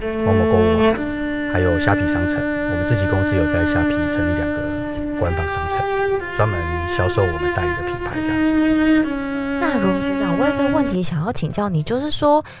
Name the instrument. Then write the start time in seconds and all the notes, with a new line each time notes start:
cello
0.00 A3
0.96 D4
5.26 G4
6.19 F4
8.13 D#4
9.04 C#4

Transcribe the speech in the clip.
Momo 购物网。还有虾皮商城，我们自己公司有在虾皮成立两个官方商城，专门销售我们代理的品牌这样子。那如明学长，我有一个问题想要请教你，就是说，